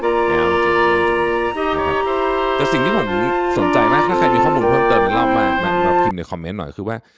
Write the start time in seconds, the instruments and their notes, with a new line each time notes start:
0.00 bassoon A#3, clarinet F4, oboe D5, flute A#5
1.53 bassoon D#4, clarinet G4, oboe D#5
1.77 oboe C#5
2.04 bassoon E4, oboe C5
3.06 bassoon F4, clarinet F4, flute A5
3.54 bassoon D4, flute A#5
3.60 oboe D5
4.09 bassoon C4, oboe A4, flute A5
4.59 bassoon A#3, oboe D5, flute G5
5.08 bassoon C4, clarinet E4, oboe C5
5.59 bassoon F3, clarinet F4, flute A5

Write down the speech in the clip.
นะเอาจริงแล้วเนี่ยมันจะเป็นยังไงนะครับแต่สิ่งที่ผมสนใจมาก ถ้าใครมีข้อมูลเพิ่มเติมในเล่ามามามาพิมพ์ในคอมเมนต์หน่อยคือว่า